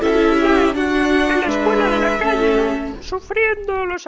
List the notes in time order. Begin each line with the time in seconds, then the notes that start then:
0.00 C#4 E4 A4 E5
0.40 G4
0.73 D4 F#4 F#5
1.46 G#3 B4 E5
2.20 A3 C#4 A4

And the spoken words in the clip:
medicina en, en, la escuela de la calle, ¿no? Sufriendo los